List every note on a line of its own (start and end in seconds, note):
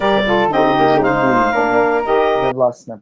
0.00 0.48 G3
0.00 0.23 G4
0.00 0.22 A#4
0.00 0.50 D5
0.25 0.50 F4
0.25 0.52 A4
0.51 0.77 C4
0.51 1.52 D#4
0.51 1.03 G4
0.51 1.01 D#5
0.77 1.00 A#3
1.00 1.51 G#3
1.00 1.52 C5
1.00 2.03 F5
1.52 2.04 A#3
1.52 2.03 D4
1.52 2.52 A#4
2.04 2.52 D#3
2.04 2.52 G4
2.04 2.52 D#5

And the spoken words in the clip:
говорю дуже огульно, не, не власне